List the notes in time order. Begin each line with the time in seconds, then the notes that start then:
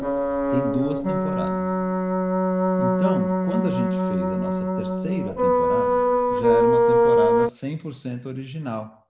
0.00 C#3
1.03 F#3
5.35 B3
6.42 A#3